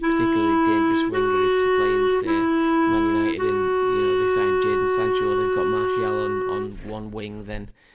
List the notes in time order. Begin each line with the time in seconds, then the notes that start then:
0.00 E4
1.11 F#4
2.24 E4
3.36 F#4